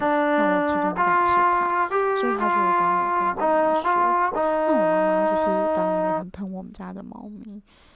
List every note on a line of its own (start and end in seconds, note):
0.00 0.95 D4
0.97 1.90 F4
1.90 2.38 G4
2.39 3.35 F4
3.39 3.84 D#4
3.84 4.32 F4
4.35 6.23 D#4